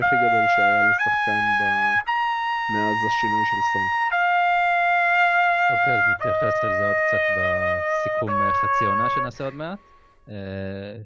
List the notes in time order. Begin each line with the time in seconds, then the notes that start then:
0.00 F5
0.98 G#5
2.06 A#5
4.11 F5
6.19 D#5
8.27 C#5